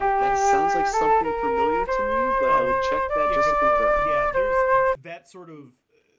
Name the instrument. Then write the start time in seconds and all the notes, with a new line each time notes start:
flute
0.00 G4
0.92 A4
1.23 A#4
1.86 C5
3.09 D5
4.33 C5